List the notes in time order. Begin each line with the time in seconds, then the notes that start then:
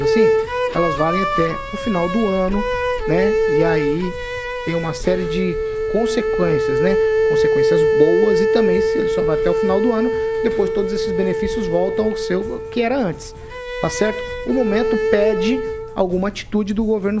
0.00 A4
0.46 B4
0.74 C#5
0.97 D5
1.49 C#5
2.52 B4
2.99 A4
4.00 B4
5.04 A4
13.50 B4
14.48 A4